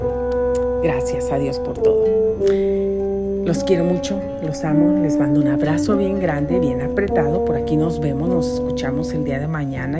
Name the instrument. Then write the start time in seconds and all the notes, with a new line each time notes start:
tuba
0.00 B3
1.76 A3
2.39 G3
3.52 C#4
4.69 D4
5.90 C#4
6.49 B3
7.09 A#3
8.25 B3